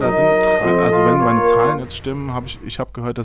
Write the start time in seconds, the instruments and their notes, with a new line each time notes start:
0.00 tuba F#3, trombone D#4, horn A#4, trumpet D#5
0.62 tuba F3, trombone C4, horn A4
0.91 trombone F4
1.19 tuba A#3, horn A#4, trumpet C#5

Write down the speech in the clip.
Da sind drei, also wenn meine Zahlen jetzt stimmen, habe ich, ich habe gehört, da